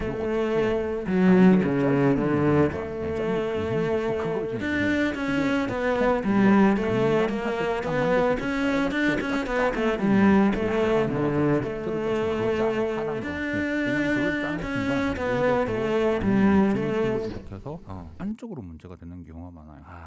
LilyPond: \new Staff \with { instrumentName = "cello" } { \time 4/4 \tempo 4 = 111 a2 fis4 cis4 | d4 a2.~ | a8 d'4 cis'4 b4 g8~ | g8 a4 ais4 b4 cis'8~ |
cis'8 d'8 cis'8 b8 a8 g4 a8~ | a8 d4 a2~ a8~ | a8 d'2~ d'8 cis'4 | b4 a4 g4 a4 | }